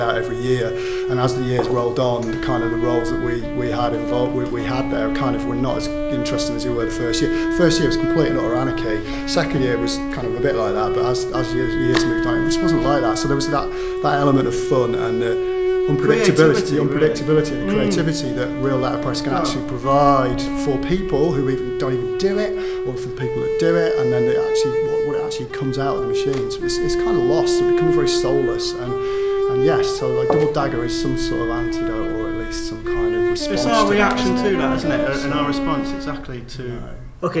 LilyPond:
\new Staff \with { instrumentName = "viola" } { \time 4/4 \tempo 4 = 53 fis'2 e'4 d'4 | cis'4 d'4 e'2 | cis'4 fis'4 e'2 | fis'2. d'4~ |
d'4. cis'4 fis'4.~ | fis'8 a'2 g'4 f'8~ | f'4. g'4 a'8 e'4~ | e'4 f'8 d'8 b8 c'16 d'16 cis'4 | }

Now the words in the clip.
out every year. And as the years rolled on, the kind of the roles that we, we had involved, we, we had there kind of were not as interesting as we were the first year. First year was complete and utter anarchy. Second year was kind of a bit like that, but as, as years, years moved on, it just wasn't like that. So there was that, that element of fun and uh, unpredictability, Creativity, the really. unpredictability and the Mm. creativity that real letterpress can Oh. actually provide for people who even don't even do it, or for the people that do it, and then it actually what, what it actually comes out of the machines. It's, it's kind of lost. It becomes very soulless and. And yes, so like double dagger is some sort of antidote, or at least some kind of response. It's our to reaction that, to that, isn't it? You know, And so, our response exactly to. you know. Okay,